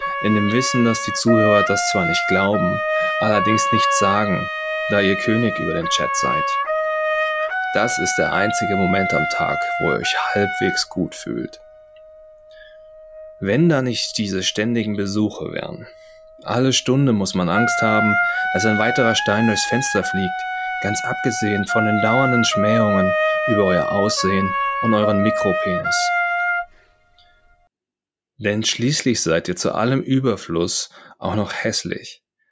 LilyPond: \new Staff \with { instrumentName = "trumpet" } { \time 4/4 \tempo 4 = 72 cis''4. dis''8 f''4 dis''4 | cis''4 dis''2 cis''4 | dis''4 fis''4 f''2 | fis''4 dis''2.~ |
dis''1~ | dis''4 f''4 fis''4 gis''4 | fis''2 f''4 dis''4~ | dis''4 cis''4 dis''4 f''4 | }